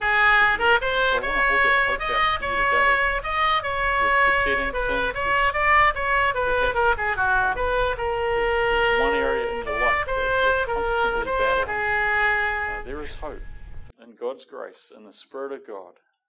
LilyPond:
\new Staff \with { instrumentName = "oboe" } { \time 4/4 \tempo 4 = 149 gis'4. ais'8 c''4 cis''4~ | cis''4 dis''4 cis''2 | dis''4 cis''2~ cis''8. b'16~ | b'8. cis''4 d''4 cis''4 b'16~ |
b'8. ais'8 gis'8 fis'4 b'4 ais'16~ | ais'1 | d''4 c''4. ais'4. | c''4 gis'2. | }